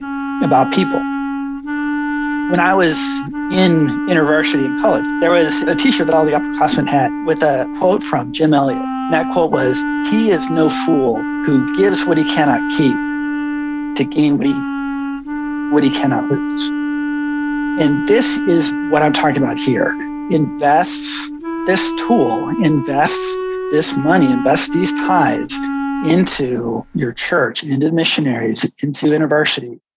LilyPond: \new Staff \with { instrumentName = "clarinet" } { \time 4/4 \tempo 4 = 73 cis'2 d'4. cis'8 | d'1~ | d'2~ d'8 c'4 d'8~ | d'8 c'4 d'2~ d'8~ |
d'4. cis'4 d'4.~ | d'1~ | d'2 e'2 | fis'4 cis'4 d'4 cis'4 | }